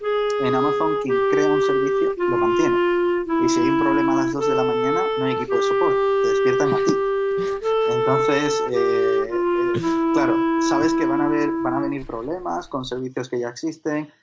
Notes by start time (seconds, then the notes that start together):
0.00 G#4
1.06 G4
2.16 F4
3.25 E4
4.37 A4
5.47 G4
7.61 A4
8.72 G4
9.27 F4
9.79 E4